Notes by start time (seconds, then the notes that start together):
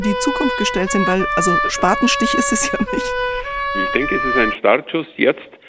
0.00 B4
0.85 C#5
1.18 D5
1.72 C#5
2.86 B4
3.43 C#5
3.99 D5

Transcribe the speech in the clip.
die Zukunft gestellt sind? Weil, also Spatenstich ist es ja nicht. Ich denke, es ist ein Startschuss, jetzt